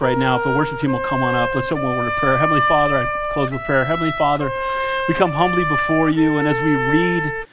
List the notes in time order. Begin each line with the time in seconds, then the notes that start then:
0.00 A#4
0.86 C5
1.74 D5
3.51 E5
4.39 C5
5.24 D5
6.16 A4